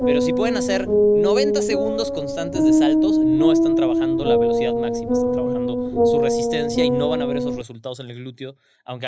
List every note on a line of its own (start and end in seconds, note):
0.00 0.85 B3
0.86 1.69 G#3
1.69 2.54 C#4
2.54 3.37 D#4
3.37 4.22 E4
4.24 5.07 A#3
5.07 5.92 B3
5.95 6.75 A#3
6.75 7.59 B3